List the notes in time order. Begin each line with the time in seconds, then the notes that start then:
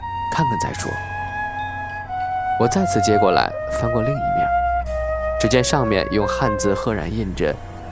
0.00 A#5
0.70 G#5
2.06 F#5
2.75 F5
3.45 D#5
4.14 F5
4.84 D#5
5.52 C#5
6.19 C5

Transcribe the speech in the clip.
看看再说。我再次接过来，翻过另一面，只见上面用汉字赫然印着